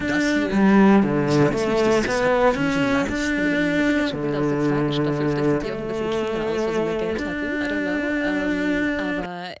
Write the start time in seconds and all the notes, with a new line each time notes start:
0.00 D4
0.51 G3
1.02 D3
1.52 A3
2.07 B3
2.55 C#4
3.09 D4
4.12 D3
5.62 A3
7.17 D4